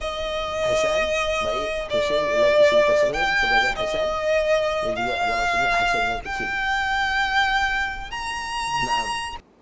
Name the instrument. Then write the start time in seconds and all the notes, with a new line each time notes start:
violin
0.01 D#5
1.89 D5
3.12 G5
3.75 D#5
4.95 F5
6.24 G5
8.11 A#5